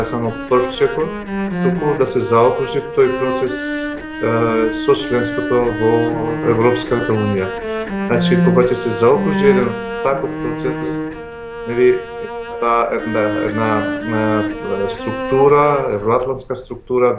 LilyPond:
\new Staff \with { instrumentName = "cello" } { \time 4/4 \tempo 4 = 120 dis'8 cis'8 c'8 ais8 gis8 g8 f8 dis8 | ais2 c'4 d'4 | dis'2 d'4~ d'16 dis'8.~ | dis'16 dis4 dis'8 d'8 c'8 ais8 a8 g16~ |
g16 f4 ais4 g4 ais8.~ | ais16 dis2 ais4.~ ais16~ | ais2 dis'4 d'4 | dis'4 ais4 c'4 ais4 | }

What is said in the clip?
е само прв чекор, туку да се заокружи тој процес со членството во Европската Унија. Значи, кога ќе се заокружи еден таков процес, нели, та една, една, една структура, евроатлантска структура